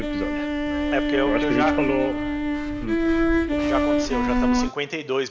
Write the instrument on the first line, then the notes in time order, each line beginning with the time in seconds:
viola
0.00 D4
2.87 E4
3.48 D4
4.09 B3